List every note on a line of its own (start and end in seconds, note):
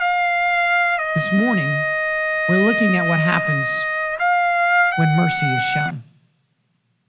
0.00 0.98 F5
0.98 4.18 D#5
4.19 4.92 F5
4.92 5.90 F#5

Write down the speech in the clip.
This morning, we're looking at what happens when mercy is shown.